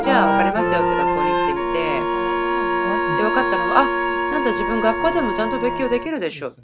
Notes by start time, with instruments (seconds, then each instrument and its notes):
0.00 bassoon G3, clarinet E4, oboe A#4, flute G5
0.53 bassoon F3, clarinet F4, oboe A4, flute A5
0.79 oboe A#4
1.06 oboe C5
1.54 bassoon A#3, oboe C#5, flute A#5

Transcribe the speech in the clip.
じゃあ分かりましたよって学校に行ってみて、で分かったのは、あなんだ自分学校でもちゃんと勉強できるでしょ。